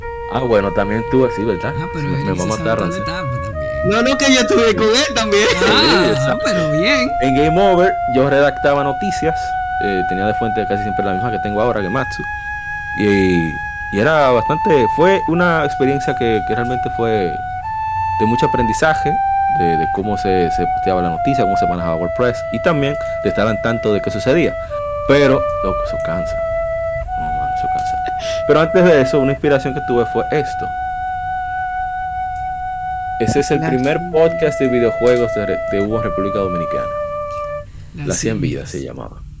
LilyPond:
\new Staff \with { instrumentName = "flute" } { \time 4/4 \tempo 4 = 51 ais'2 cis''4 dis''4 | cis''4 dis''4 f''4 fis''4~ | fis''2 gis''2 | a''4 fis''2 a''4 |
g''4 fis''4 f''8 e''4.~ | e''4 d''4 e''4 fis''4 | e''4 fis''2.~ | fis''4 e''4. d''4. | }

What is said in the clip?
Ah, bueno, también tú así, ¿verdad? Ah, pero me, me va a etapa también. No, no, que yo estuve con él también. Ah, exacto. pero bien. En Game Over yo redactaba noticias, eh, tenía de fuente casi siempre la misma que tengo ahora, Gematsu. Y, y era bastante, fue una experiencia que, que realmente fue de mucho aprendizaje, de, de cómo se, se posteaba la noticia, cómo se manejaba WordPress y también de estar al tanto de qué sucedía. Pero, loco, eso cansa. Oh, mano, eso cansa. Pero antes de eso, una inspiración que tuve fue esto. Ese es el La primer cien podcast de videojuegos de, de Hugo en República Dominicana. Las 100 vidas se llamaba.